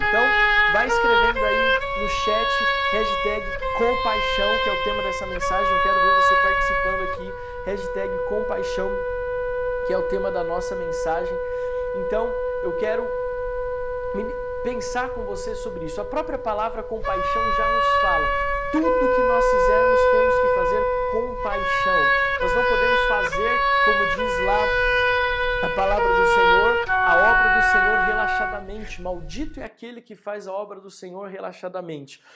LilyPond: \new Staff \with { instrumentName = "oboe" } { \time 4/4 \tempo 4 = 67 gis'4 ais'8 c''8 cis''2 | c''2 cis''2 | b'1~ | b'1~ |
b'2. cis''4~ | cis''4 b'2. | cis''4 b'4 cis''4 b'4~ | b'4 ais'4 fis'2 | }